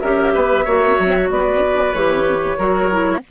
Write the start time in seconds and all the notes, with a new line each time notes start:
0.00 C#4 G4 A#4 E5
0.33 B3 B4
0.64 A#3 F#4 C#5
0.99 F#3
1.30 B3 B4 D5
1.93 E3 G4 C#5
2.57 F#3 F#4 A#4
2.90 E4